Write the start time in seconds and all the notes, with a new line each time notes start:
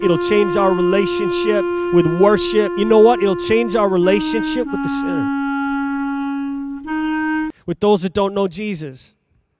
0.00 F4
4.00 D#4
4.64 C#4
6.84 D#4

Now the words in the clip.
It'll change our relationship with worship. You know what? It'll change our relationship with the sinner, with those that don't know Jesus,